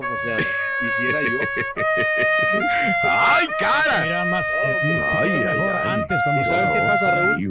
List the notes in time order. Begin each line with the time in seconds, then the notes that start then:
0.01 C#5
1.76 D#5
2.60 F5
3.47 D#5
6.09 F5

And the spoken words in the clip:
O sea, y si era yo. ¡Ay, cara! Mira más, No, eh, un ay, ay, mejor ay. antes cuando ¿Y sabes qué pasa, Raúl?